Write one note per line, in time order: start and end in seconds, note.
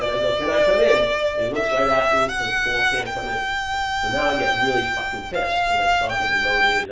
0.00 1.52 D5
1.55 2.28 E5
2.28 3.04 F#5
3.05 5.33 G5
5.33 6.09 F5
6.09 6.85 G5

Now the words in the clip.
And I go, Can I come in? And he looks right at me and says, Paul can't come in. So now I get really fucking pissed, and I start getting loaded.